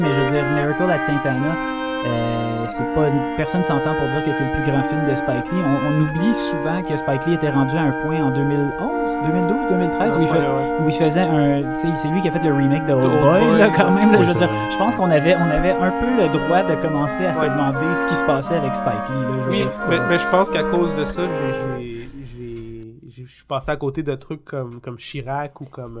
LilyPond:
<<
  \new Staff \with { instrumentName = "flute" } { \time 4/4 \tempo 4 = 88 f''4 g''2 f''4~ | f''4 g''2. | gis''2 g''2~ | g''4 f''2.~ |
f''4 g''2 gis''4 | g''4 gis''4 f''2 | dis''2 cis''4 dis''8 cis''8 | c''4 ais'2 gis'4 | }
  \new Staff \with { instrumentName = "oboe" } { \time 4/4 ais'8 gis'8 g'4 c''2 | ais'1 | c''4 ais'2.~ | ais'1~ |
ais'2. c''4 | ais'4 c''4 gis'4 ais'4~ | ais'4 gis'8 fis'8 f'4 dis'4~ | dis'4 f'4 dis'8 cis'8 c'4 | }
  \new Staff \with { instrumentName = "clarinet" } { \time 4/4 g'8 f'8 dis'2. | d'4 dis'2.~ | dis'4 f'4 dis'2~ | dis'4 d'2.~ |
d'4 dis'2. | cis'4 dis'4 cis'2~ | cis'4 c'4 cis'4 ais4 | gis2 g4 dis4 | }
  \new Staff \with { instrumentName = "bassoon" } { \time 4/4 d'4 dis'4 c'4 gis4 | ais4 dis4 dis'4 d'4 | c'4 d'4 dis'4 dis4~ | dis4 ais2.~ |
ais4 dis'4 cis'4 c'4 | ais4 gis4 cis'8 c'8 ais8 gis8 | fis4 gis4 ais4 g4 | gis4 cis4 dis4 gis,4 | }
>>